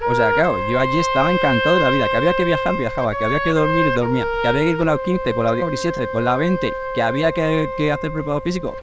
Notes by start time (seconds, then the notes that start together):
0.00 A#4
0.43 C5
3.11 C#5
3.55 C5
4.01 A#4
4.85 C5